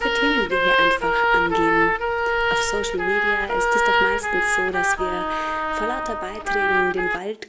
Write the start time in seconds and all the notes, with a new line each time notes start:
0.00 A#4
0.50 C5
1.00 A#4
1.50 A4
1.99 A#4
2.98 G#4
3.48 A#4
4.22 G#4
4.72 G4
4.96 D#4
6.44 G4
6.96 G#4